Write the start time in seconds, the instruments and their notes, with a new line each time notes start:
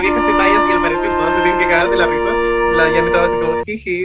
0.00 bassoon D4, clarinet F4, oboe D5, flute A#5
0.90 bassoon D#4, oboe C5, flute A5
1.84 bassoon A#3, oboe D5, flute A#5